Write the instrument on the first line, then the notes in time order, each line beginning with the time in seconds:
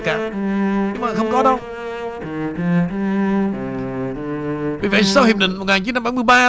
cello
0.00 A3
0.32 G3
0.96 A3
1.57 A#3
2.23 D#3
2.57 F3
2.89 G3
3.52 C3
4.15 D3
4.80 G3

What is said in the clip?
cảm. Nhưng mà không có đâu. Vì vậy sau hiệp định 1973